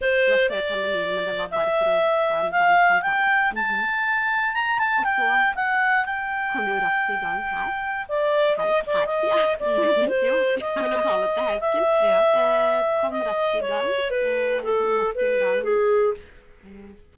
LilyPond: \new Staff \with { instrumentName = "clarinet" } { \time 4/4 \tempo 4 = 119 c''4 d''2 e''4~ | e''4 f''4 g''4 a''4~ | a''4 ais''8 a''8 g''4 fis''4 | g''1 |
d''4 dis''8 d''8 dis''4 d''4 | c''4 dis''2 e''4~ | e''2 dis''4 cis''4 | b'4 a'4 b'4 gis'4 | }